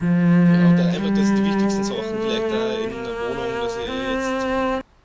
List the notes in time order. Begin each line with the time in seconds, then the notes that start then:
0.00 F3
0.98 G3
1.94 A3
2.90 A#3
3.87 C4